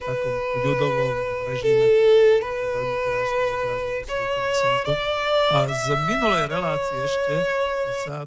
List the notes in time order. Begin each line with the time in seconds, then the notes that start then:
0.00 B4
1.62 A4
2.41 B4
4.08 C#5
4.84 D5
5.68 E5
6.49 C#5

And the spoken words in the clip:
takom kľudovom režime, to znamená, že veľmi krásny obrázok, osvietené slnko. A z minulej relácie ešte sa